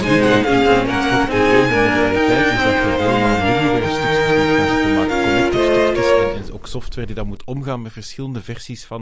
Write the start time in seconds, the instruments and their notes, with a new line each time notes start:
0.00 cello G#3, viola D#4, violin C5 G#5
0.22 violin F#5
0.43 viola C#4, cello C#4, violin G#4 F5
0.65 cello C4
0.85 cello A#3, violin A#4 F#5
1.27 cello C4, viola D#4, violin G#4 G#5
1.69 viola A#3, cello D4, violin A#4
2.13 viola D#4, cello D#4, violin G5
2.35 cello D4
2.56 cello C4, violin C5
2.78 cello A#3
2.98 cello G#3, violin F5
3.38 cello A#3, viola D4, violin A#4
3.81 cello D#3, viola D#4, violin G5
4.68 cello D#4
5.08 cello C#4, viola F4, violin F5
5.51 cello A3, violin C5 D#5
5.94 cello A#3, violin A#4 C#5